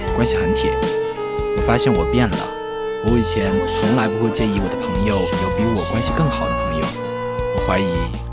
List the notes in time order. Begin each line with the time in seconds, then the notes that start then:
0.00 A4
1.15 G#4
2.30 A4
4.64 B4
5.77 C#5
6.94 B4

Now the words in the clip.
关系很铁。我发现我变了，我以前从来不会介意我的朋友有比我关系更好的朋友。我怀疑